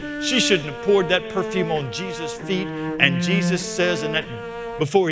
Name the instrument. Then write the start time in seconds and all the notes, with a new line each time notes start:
cello
0.00 D4
0.59 A#3
1.15 A3
1.78 A#3
2.41 D#3
2.99 F3
3.62 A3
4.23 A#3